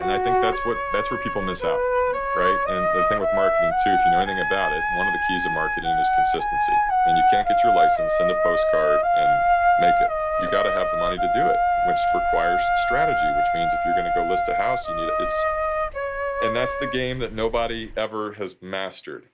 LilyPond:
\new Staff \with { instrumentName = "flute" } { \time 4/4 \tempo 4 = 113 fis'4 cis''2 b'4 | cis''4 dis''4 e''4 fis''4 | gis''2. fis''4 | gis''4 fis''4 f''4 dis''4~ |
dis''4 f''2 dis''4~ | dis''4 f''2.~ | f''1 | dis''2 cis''2 | }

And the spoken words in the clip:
And I think that's what that's where people miss out, right? And the thing with marketing too, if you know anything about it, one of the keys of marketing is consistency. And you can't get your license, send a postcard, and make it. You Yep. got to have the money to do it, which requires strategy. Which means if you're going to go list a house, you need it's. And that's the game that nobody ever has mastered.